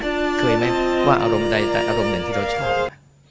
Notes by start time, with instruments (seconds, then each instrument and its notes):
0.00 cello D4, viola F4, violin D5 A5
0.59 cello C4, violin D#5
1.16 cello A#3, violin D5 A#5
2.31 viola A#4, violin F5
2.60 viola G#4, violin C5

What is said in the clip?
เคยไหมว่าอารมณ์ใดอารมณ์หนึ่งที่เราชอบอะ